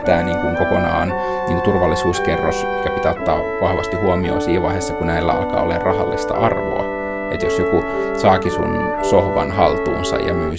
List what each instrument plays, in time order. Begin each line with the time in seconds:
0.00 tuba B3, trombone D4, horn D5, trumpet F#5
0.54 trombone E4, trumpet G5
1.05 tuba F#3, trombone F#4, horn C5, trumpet A5
2.11 tuba G3, horn B4, trumpet G5
3.16 tuba C#4, trombone E4, horn A4, trumpet E5
4.23 trombone D4, tuba D4, trumpet F#5
4.77 tuba C#4
5.29 tuba B3, horn B4
5.83 tuba A3
6.33 tuba G3, trumpet E5
7.37 tuba A3, trombone C#4, horn A4
7.91 tuba G3
8.43 tuba F#3, trombone D4, trumpet D5
8.96 tuba G3, horn B4, trumpet E5
9.48 tuba A3, trombone C#4, horn A4
10.02 horn G4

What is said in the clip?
tämä niin kuin kokonaan niin kuin turvallisuuskerros, mikä pitää ottaa vahvasti huomioon siinä vaiheessa, kun näillä alkaa olla rahallista arvoa. Että jos joku saakin sun sohvan haltuunsa ja myy